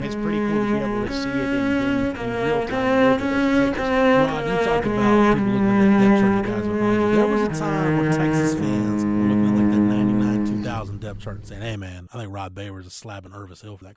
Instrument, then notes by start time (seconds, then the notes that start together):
cello
0.00 G#3
1.08 C#4
2.15 A#3
2.71 C4
3.19 C#4
3.77 C4
4.29 A#3
4.83 G#3
5.37 G3
6.45 G#3
7.50 D#3
8.58 G#2